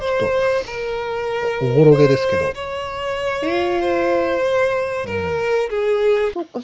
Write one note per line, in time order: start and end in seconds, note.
0.00 0.63 C5
0.66 1.91 A#4
1.91 2.54 C5
2.54 3.81 C#5
3.81 5.06 C5
5.06 5.69 A#4
5.70 6.33 G#4